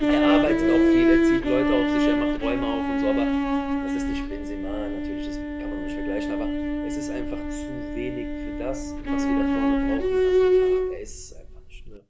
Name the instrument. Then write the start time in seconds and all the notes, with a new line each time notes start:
viola
0.00 D4
0.46 E4
1.44 D4
2.40 C#4
4.27 D4
9.05 C#4
10.00 F#4